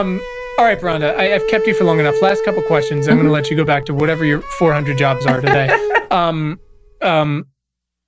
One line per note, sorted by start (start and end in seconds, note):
0.00 0.84 B4
0.84 3.97 A4
3.97 4.39 B4
4.41 4.81 C#5
4.81 5.44 B4
5.45 5.65 A4
5.65 6.07 G#4